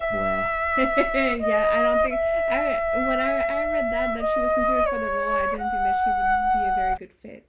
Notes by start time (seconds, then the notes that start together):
0.00 E5
1.39 D#5
2.09 E5
4.19 D#5
4.86 C#5
5.57 F#5